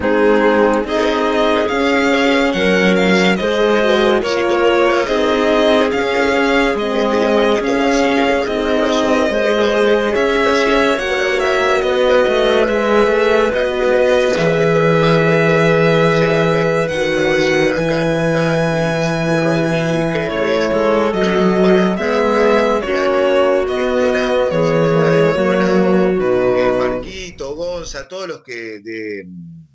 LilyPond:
<<
  \new Staff \with { instrumentName = "violin" } { \time 4/4 \tempo 4 = 71 gis'4 dis''4 f''4 fis''8 f''8 | dis''4 cis''4 dis''4 f''4 | dis''4 f''4 dis''2 | e''4 fis''8 e''8 dis''4 e''4 |
dis''4 e''2. | fis''4 gis''2. | cis''4 dis''4 e''4 cis''4 | dis''4 cis''2 b'4 | }
  \new Staff \with { instrumentName = "clarinet" } { \time 4/4 dis'4 gis'2 ais'4 | c''4 ais'4 gis'2~ | gis'2. c''4 | cis''2 b'2~ |
b'1~ | b'1 | cis''8 a'4. gis'4 fis'4~ | fis'4 gis'4 fis'2 | }
  \new Staff \with { instrumentName = "horn" } { \time 4/4 c'4 dis'4 cis'2 | gis'8 fis'8 f'4 dis'4 cis'4 | c'4 cis'4 dis'4 gis'4~ | gis'4 fis'2 gis'4 |
fis'4 gis'2. | fis'4 e'2.~ | e'4 fis'4 b4 cis'4 | b4. ais16 gis16 ais4 dis'4 | }
  \new Staff \with { instrumentName = "cello" } { \time 4/4 gis4 c'4 cis'4 fis4 | gis4 ais4 c'4 cis'4 | gis4 cis'4 c'4 gis4 | cis'4 ais4 b8 a8 gis8 a8 |
b4 e2. | dis4 e2. | a8 gis8 fis4 gis4 ais4 | b4 e4 fis4 b,4 | }
>>